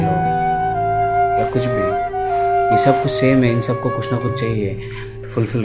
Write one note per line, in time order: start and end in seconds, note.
0.00 0.74 F#5
0.74 1.50 F5
1.53 1.90 D#5
1.90 2.09 F5
2.11 2.29 F#5
2.29 3.03 F5
3.03 3.41 D#5
3.44 4.58 C#5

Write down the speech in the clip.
लो या कुछ भी ये सब कुछ सेम है इन सबको कुछ ना कुछ चाहिए। फुलफिल